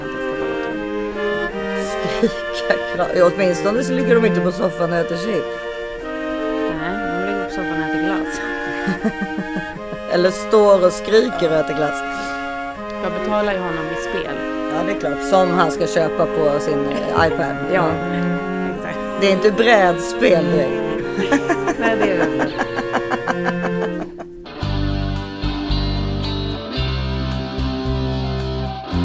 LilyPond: <<
  \new Staff \with { instrumentName = "clarinet" } { \time 4/4 \tempo 4 = 80 c''4. d''8 dis''4 d''4 | c''2 d''2 | dis''4 f''4 g''4 gis''4 | g''8 gis''8 dis''2 f''4~ |
f''4 dis''4 cis''4 dis''4 | f''4 dis''2 f''4~ | f''4 dis''4 cis''4 c''4 | ais'4 c''4 cis''4 c''4 | }
  \new Staff \with { instrumentName = "viola" } { \time 4/4 g'4 gis'4 ais'8 c''8 ais'4~ | ais'4 a'4 ais'2~ | ais'8 a'8 ais'2.~ | ais'4 c''2 cis''4~ |
cis''4 c''4 ais'4 gis'4~ | gis'1~ | gis'4. fis'8 f'2~ | f'8 g'8 a'4 ais'4. a'8 | }
  \new Staff \with { instrumentName = "cello" } { \time 4/4 dis'4. f'8 g'4 f'4 | g'4 f'2. | dis'4 d'4 dis'4 f'4 | dis'4 gis'2.~ |
gis'4. fis'16 gis'16 f'4 dis'4 | cis'4 c'2 cis'4~ | cis'4 c'4. ais8 a4 | ais4 dis'4 f'4.~ f'16 dis'16 | }
  \new Staff \with { instrumentName = "cello" } { \time 4/4 c'8 ais8 gis4 g8 a8 ais4 | dis4 f4 ais2 | c'4 ais4 dis'4 d'4 | dis'4 gis2 cis'4~ |
cis'4 gis4 ais4 c'4 | cis'4 gis2 cis8 dis8 | f8 fis8 gis4 ais4 f8 dis8 | cis4 c4 ais,4 f4 | }
>>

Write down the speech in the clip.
Vänta, jag ska bara låta dem skrika klart. skrika klart. Ja, Åtminstone så ligger de inte på soffan och äter chips. Nej, de ligger på soffan och äter glass. Eller står och skriker och äter glass. Jag betalar ju honom i spel. Ja, det är klart. Som han ska köpa på sin eh, iPad. Ja, exakt. Det är inte brädspel direkt. Nej, det är det inte.